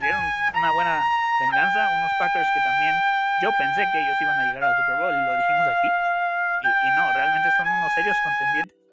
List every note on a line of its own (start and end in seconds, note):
0.00 0.51 G#5
0.53 1.52 A#5
1.52 4.57 G5
4.60 6.63 F5
6.63 7.64 G5
7.64 8.64 G#5